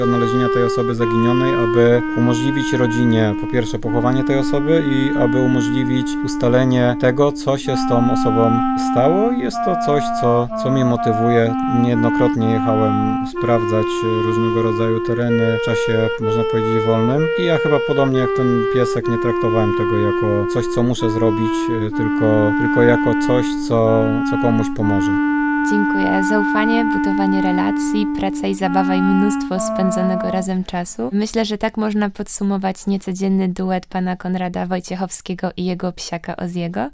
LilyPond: \new Staff \with { instrumentName = "clarinet" } { \time 4/4 \tempo 4 = 63 g'4 f'4 dis'2 | d'1 | c'2 ais4 a8 ais8 | c'8 d'8 c'4 f'2 |
ais'4 a'4 ais'4 g'4 | f'2 e'4 d'4~ | d'4 cis'4 d'2~ | d'2 cis'4 a4 | }